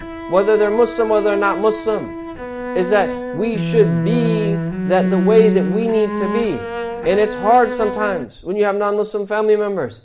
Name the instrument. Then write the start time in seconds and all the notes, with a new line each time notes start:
cello
0.00 E4
2.37 B3
3.53 E3
4.71 F#3
5.91 G#3
6.44 A#3
7.07 B3